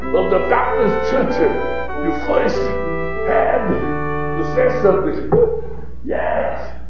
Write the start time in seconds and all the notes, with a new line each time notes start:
0.00 C4 E4 G4 E5
0.34 B3
0.63 A3 A4 C5 F#5
1.26 B3 D4 B4 G5
1.56 C#4 E4
1.87 F#4 A4 F#5
1.94 D4
2.19 B3 D4 B4
2.52 G3 G4 E5
2.82 E3
3.14 A3 A4
3.46 E4 D5
3.78 D3 F#4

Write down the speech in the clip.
of the Baptist church. You first had to say something. Yes.